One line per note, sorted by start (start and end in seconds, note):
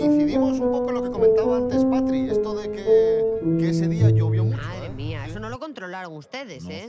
0.00 0.28 D4
0.32 0.59 C4
0.59 1.15 B3
1.17 1.43 A3
1.43 1.71 B3
1.72 2.28 C4
2.28 2.85 G#3
2.85 3.41 A3
3.41 3.98 E3
3.99 4.55 A2